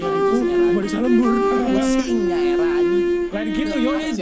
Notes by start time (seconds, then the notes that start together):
0.01 G4
0.40 F4
0.83 D#4
1.04 F4
1.23 G4
1.63 C4
2.06 F4
3.33 D#4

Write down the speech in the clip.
Ah, ribu najis era. kembali salembur pusingnya era anjing. Lain gitu yo